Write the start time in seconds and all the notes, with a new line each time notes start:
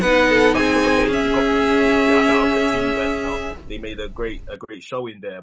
0.00 B3 D#4 B4 F#5
0.29 A4
0.54 C4 G#4 G#5
1.07 C#4 E5